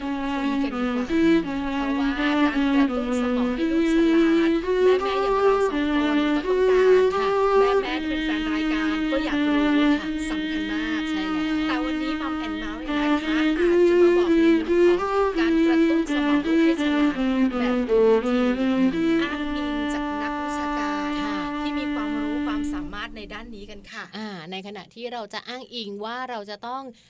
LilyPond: \new Staff \with { instrumentName = "viola" } { \time 4/4 \tempo 4 = 84 cis'4 b8 e'8 cis'4 d'8 cis'8 | b4 e'4. fis'8 g'4 | d'4 fis'4 g'4 dis'4~ | dis'4 d'4 dis'2~ |
dis'2 d'8 dis'8 f'4 | e'8 f'8 g'8 e'4 d'8 e'8 d'8 | c'8 b8 a8 b8 c'8 e'8 d'4~ | d'1 | }